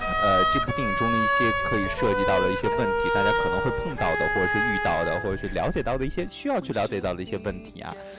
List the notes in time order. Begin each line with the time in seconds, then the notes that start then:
0.00 D#5
0.67 C#5
1.97 B4
2.62 A#4
3.97 G#4